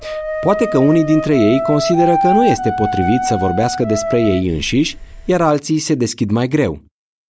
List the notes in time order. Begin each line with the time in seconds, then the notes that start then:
0.00 D#5
1.29 E5
1.93 G5
2.55 F#5
3.80 E5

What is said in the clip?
Poate că unii dintre ei consideră că nu este potrivit să vorbească despre ei înșiși, iar alții se deschid mai greu.